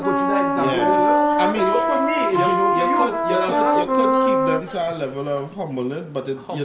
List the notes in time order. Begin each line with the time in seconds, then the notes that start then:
0.00 C#4
0.78 D4
1.57 E4
2.34 F4
3.10 E4
3.50 D4
3.86 C4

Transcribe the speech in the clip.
go through that example Yeah. there. But I mean, it work for me, is- it You, should work you for you. could, you, could, you could keep them to a level of humbleness, but it, you